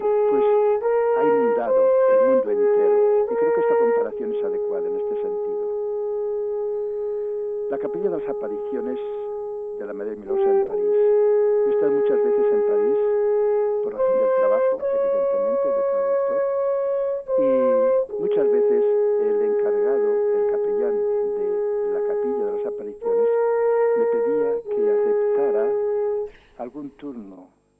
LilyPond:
\new Staff \with { instrumentName = "horn" } { \time 4/4 \tempo 4 = 73 gis'4 ais'4 c''4 gis'4 | ais'4 gis'2.~ | gis'1~ | gis'8 g'8 gis'2.~ |
gis'4 c''4 cis''2~ | cis''4 c''4 gis'2~ | gis'1 | ais'2 gis'2 | }